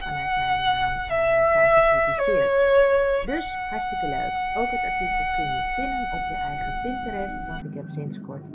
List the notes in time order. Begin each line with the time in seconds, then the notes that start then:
0.00 F#5
1.10 E5
2.18 C#5
3.27 F#5